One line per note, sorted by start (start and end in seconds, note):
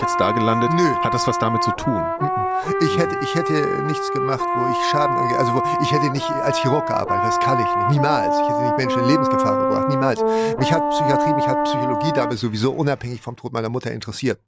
0.00 1.76 F4
1.78 2.19 E4
2.19 2.64 F#4
2.66 4.38 G4
4.38 6.14 F4
6.16 7.04 E4
7.07 7.95 F4
7.95 8.82 D4
8.82 10.14 C4
10.14 10.58 A3
10.60 12.36 D4